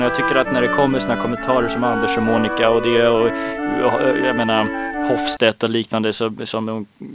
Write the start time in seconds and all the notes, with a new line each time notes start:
0.00 E3 E4 G4 B4
0.43 F#3 D4 A4 D5
0.89 G3 B4 E5
1.35 A3 C#4 A4
1.58 G4
1.80 A#3 F#4 F#5
2.23 B3 D4 D5
2.45 E4
2.67 F#4 B4
3.13 C#4 E4 A4 E5
3.56 D4 F#5
4.01 A5
4.45 C#4 E4
4.72 G5
4.92 D4 F#5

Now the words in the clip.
Jag tycker att när det kommer såna här kommentarer som Anders och Monica och det och, och jag menar Hofstedt och liknande så, som,